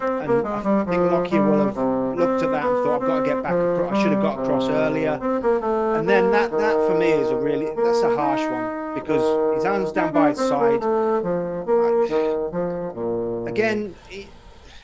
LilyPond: \new Staff \with { instrumentName = "bassoon" } { \time 4/4 \tempo 4 = 139 c'8 ais8 gis8 g8 f4 g4 | c4 c'4 b4 c'4 | f4 g4 c2 | c'8 ais8 a4 ais4 dis4~ |
dis2 ais4 dis'4~ | dis'4 dis2 dis'8 d'8 | c'8 ais8 a4 f4 ais4 | dis4 f4 ais,2 | }